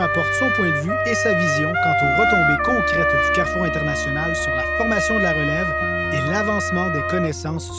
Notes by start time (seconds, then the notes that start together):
0.00 D5
0.88 D#5
1.73 F5
2.58 D5
3.44 D#5